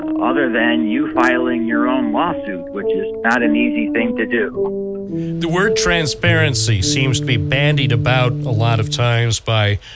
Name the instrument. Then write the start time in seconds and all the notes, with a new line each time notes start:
tuba
0.00 D#4
0.28 E4
0.55 D#4
1.14 E4
1.69 D4
2.27 C#4
2.80 A3
3.40 D4
3.96 B3
4.54 G3
5.08 E3
5.63 A3
6.24 A2
6.79 D3